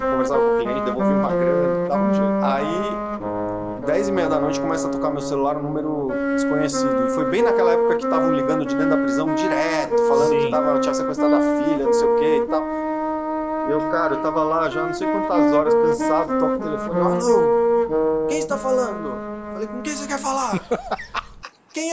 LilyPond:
\new Staff \with { instrumentName = "bassoon" } { \time 4/4 \tempo 4 = 94 c'8 ais8 gis8 g8 f4 g4 | gis4 gis,4 cis2~ | cis4. cis'4 c'4 ais8~ | ais8 c'4 cis'4 dis'4 ais8~ |
ais8 c'4 d'4 ais4 dis'8~ | dis'2. f'8 dis'8 | d'8 ais8 dis'8 c'8 gis8 f8 ais4 | dis4 gis2. | }